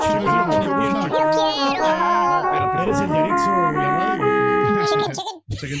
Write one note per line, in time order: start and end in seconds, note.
0.00 0.22 D#4
0.25 0.47 F4
0.47 0.65 D#4
0.65 1.09 C#4
1.11 1.55 D#4
1.56 1.78 C#4
1.79 1.98 D#4
1.98 2.42 F4
2.42 2.86 F#4
2.88 3.09 C#4
3.09 3.29 D#4
3.29 3.73 F4
3.75 4.19 F#4
4.21 5.07 G#4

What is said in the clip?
Chico, eso es lo que me Yo-. Yo quiero. Eres el Yarixo de la radio. Chicken, chicken.